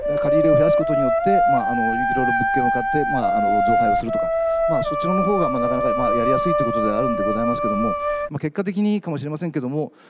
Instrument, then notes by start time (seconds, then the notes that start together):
flute
0.00 D5
0.80 E5
1.19 F5
1.58 G5
3.20 F5
4.05 E5
4.84 D5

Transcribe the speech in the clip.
借り入れを増やすことによって、まあ、あのいろいろ物件を買って、まあ、あの増配をするとか、まあ、そちらの方がまあなかなかまあやりやすいということであるんでございますけども、まあ、結果的にかもしれませんけども、